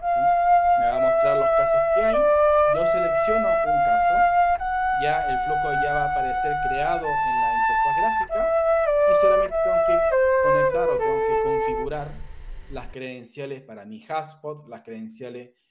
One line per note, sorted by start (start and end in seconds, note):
0.00 0.91 F5
0.91 2.13 E5
2.13 2.74 D5
2.74 3.65 E5
3.65 4.57 F5
4.58 7.02 F#5
7.02 8.25 A5
8.29 8.86 E5
8.86 9.47 D5
9.50 10.11 E5
10.11 10.69 C5
10.69 10.98 B4
10.98 11.90 A4